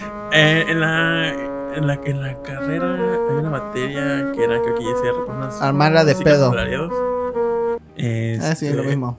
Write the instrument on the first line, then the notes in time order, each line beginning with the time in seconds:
bassoon
0.00 G#3
0.93 C#3
2.54 C#4
2.76 C4
2.97 A#3
3.43 G#3
3.92 C#4
4.36 A#3
4.82 B3
5.26 G#3
5.71 F#3
6.87 B3
7.33 A#3